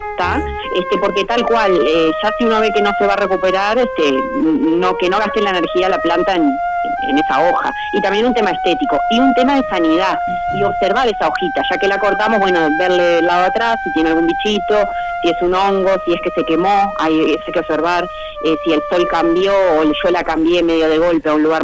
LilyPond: \new Staff \with { instrumentName = "flute" } { \time 4/4 \tempo 4 = 95 gis'4 c''4 d''4 dis''4 | f''4 cis''4 c''4 ais'4 | cis''4 dis''4 f''4 g''4 | gis''4 fis''4 f''4 dis''4 |
f''4. fis''8 g''2~ | g''2. f''4~ | f''8 dis''2.~ dis''8~ | dis''4 d''2. | }